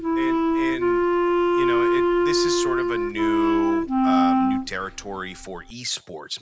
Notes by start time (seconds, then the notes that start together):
0.00 E4
0.78 F4
3.14 E4
3.86 C4